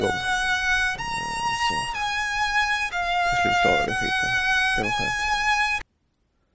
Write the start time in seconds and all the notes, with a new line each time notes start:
0.00 F#5
0.98 A#5
1.94 G#5
2.91 F5
3.87 F#5
4.83 G#5